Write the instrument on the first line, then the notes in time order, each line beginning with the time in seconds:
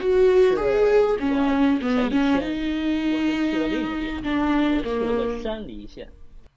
viola
0.00 F#4
0.56 G#4
1.19 C#4
1.81 B3
2.10 C#4
2.40 D#4
4.23 D4
4.84 A#3